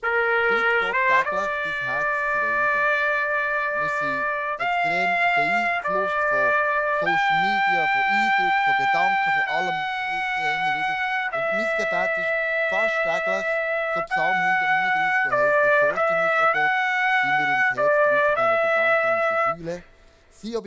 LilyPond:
\new Staff \with { instrumentName = "trumpet" } { \time 4/4 \tempo 4 = 98 ais'4. c''8 d''2~ | d''2.~ d''8 f''8~ | f''4. d''2 g''8~ | g''2.~ g''8 fis''8~ |
fis''2~ fis''8 e''4.~ | e''2. fis''4~ | fis''4 d''4 e''4 fis''4~ | fis''4 d''4 e''2 | }